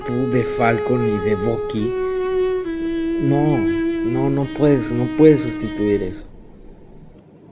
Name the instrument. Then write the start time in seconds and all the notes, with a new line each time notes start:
viola
0.00 G#4
1.78 F#4
2.64 E4
4.42 D#4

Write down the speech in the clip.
tú de Falcon y de Bucky? No, no, no puedes, no puedes sustituir eso.